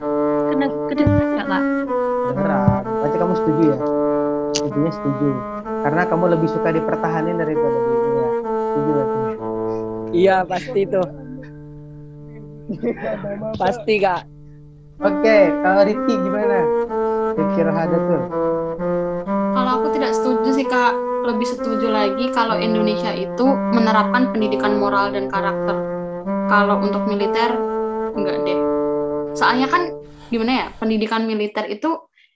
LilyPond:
\new Staff \with { instrumentName = "bassoon" } { \time 4/4 \tempo 4 = 64 d4 d'8 cis'8 b8 g8 a4 | d4 gis4 a2 | ais4 a4 a,4 d4~ | d1 |
d'4 c'8 ais8 a8 g8 f8 e8 | f8 g8 a4 b4 c'4 | f4 g4 c4 f4 | g4 a4 d2 | }